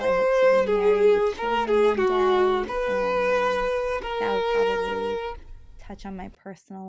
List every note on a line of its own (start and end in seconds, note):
0.00 0.66 C5
0.66 1.33 G#4
1.37 1.67 A#4
1.67 1.97 G#4
1.97 2.64 F#4
2.68 4.01 B4
4.02 5.35 A#4